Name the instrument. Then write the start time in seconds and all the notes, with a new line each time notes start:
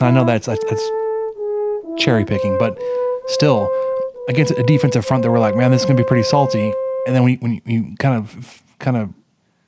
horn
0.00 E4
0.47 A4
1.35 G#4
1.83 E4
2.28 C5
2.76 B4
3.20 C5
4.14 B4
5.02 C5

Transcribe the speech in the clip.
And I know that's that's, that's cherry picking, but still against a defensive front that we're like, man, this is going to be pretty salty. And then when you, when you, you kind of kind of